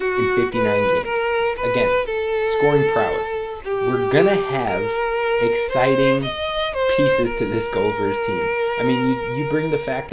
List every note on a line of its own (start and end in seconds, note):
0.00 0.51 F#4
0.52 1.03 B4
1.03 1.55 A#4
1.56 2.05 B4
2.05 3.61 A4
3.64 4.66 G4
4.66 5.68 A#4
5.68 6.20 C5
6.22 6.73 D#5
6.73 7.24 C5
7.24 10.09 A#4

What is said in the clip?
in 59 games. Again, scoring prowess. We're going to have exciting pieces to this Gophers team. I mean, you you bring the fact